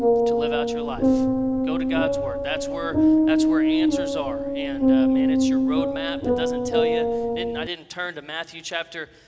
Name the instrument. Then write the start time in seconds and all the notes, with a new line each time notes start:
tuba
0.00 A#3
1.00 C4
1.97 C#4
2.94 D#4
3.88 C#4
4.80 C4
5.74 C#4
6.24 B3
6.71 A#3